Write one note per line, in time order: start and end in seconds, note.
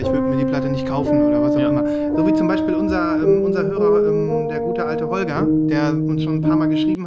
0.02 1.05 C4
1.05 2.12 D4
2.13 3.20 D#4
3.21 3.75 G3
3.75 4.27 G#3
4.27 5.34 A#3
5.37 6.42 D#3
6.42 6.95 D#4